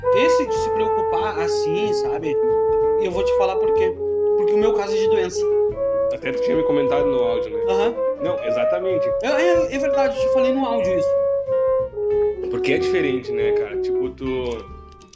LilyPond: \new Staff \with { instrumentName = "horn" } { \time 4/4 \tempo 4 = 136 b'4 a'2 gis'4~ | gis'4 a'2 b'4 | a'4 gis'2 a'4 | gis'4 cis''4 b'2~ |
b'4 ais'4 c''8 cis''8 dis''4 | cis''4 c''4 cis''4 c''4 | cis''2 c''4 gis'4 | fis'2 gis'4 fis'4 | }